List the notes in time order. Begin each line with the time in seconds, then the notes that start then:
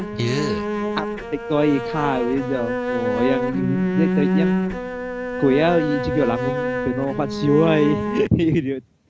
0.00 G#3
1.19 A#3
2.37 B3
3.52 F#3
4.72 B3
7.08 G#3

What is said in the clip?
耶！食多一卡嗰就，我樣要一對樣，佢要伊只叫人阮變到發燒啊！伊就